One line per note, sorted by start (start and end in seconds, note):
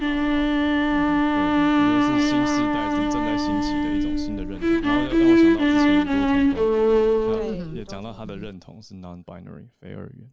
0.00 4.60 D4
4.61 4.83 E4
4.83 5.07 D4
5.11 5.58 E4
5.58 6.05 D4
6.05 6.54 C#4
6.56 7.53 A3